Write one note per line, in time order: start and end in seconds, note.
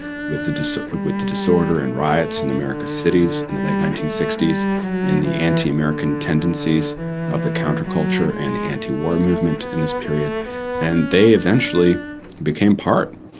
0.00 0.87 D4
0.91 1.75 G3
1.75 2.61 A3
2.61 3.48 D3
3.48 3.92 G3
3.96 4.38 A3
4.38 4.82 G3
4.82 5.23 F#3
5.23 5.67 E3
5.68 6.97 D3
6.97 7.84 E3
7.85 8.29 F#3
8.29 8.72 G#3
8.73 9.59 A3
9.59 10.03 B3
10.03 10.45 A3
10.45 10.88 B3
10.88 11.31 C#4
11.32 12.19 D4